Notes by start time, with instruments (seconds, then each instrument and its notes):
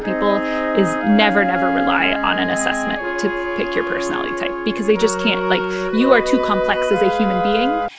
0.00 bassoon C4, clarinet D#4, oboe G#4, flute D#5
1.00 flute F5
1.06 bassoon C#4
1.49 clarinet C#4
1.99 bassoon G#3, flute D#5
2.49 clarinet C4
2.97 bassoon C#3, clarinet F4, flute C#5
4.93 bassoon F#3, clarinet F#4, oboe A#4
5.91 bassoon B3, oboe B4, flute D#5
6.91 bassoon G#3, clarinet G#4, flute F5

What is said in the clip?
people is never, never rely on an assessment to pick your personality type because they just can't, like, you are too complex as a human being,